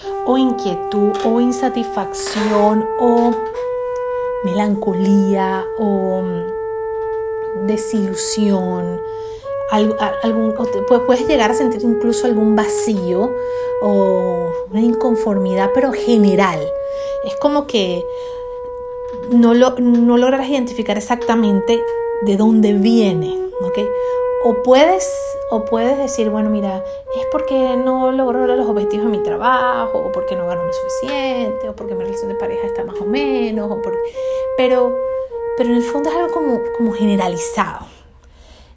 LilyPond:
\new Staff \with { instrumentName = "horn" } { \time 4/4 \tempo 4 = 51 g'2 a'4 b'4 | a'1 | cis''4 b'8 a'8 gis'4 b'4~ | b'8 a'8 b'8 gis'8 cis''4 b'4~ |
b'2 ais'4 fis'4 | b'4 cis''2 c''4 | gis'4 c''2 ais'4 | gis'8 ais'8 c''4 ais'2 | }